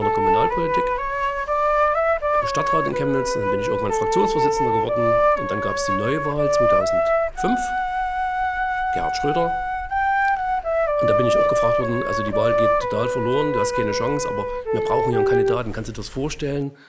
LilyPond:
\new Staff \with { instrumentName = "flute" } { \time 4/4 \tempo 4 = 123 a'4 b'4 cis''4 d''4 | e''8 d''8 cis''4 b'2 | a'2 d''4 cis''4~ | cis''4 d''4 e''4 fis''4~ |
fis''1~ | fis''16 g''4 fis''8 e''8 d''4.~ d''16~ | d''16 cis''4 d''4 b'4.~ b'16~ | b'2 a'4 g'4 | }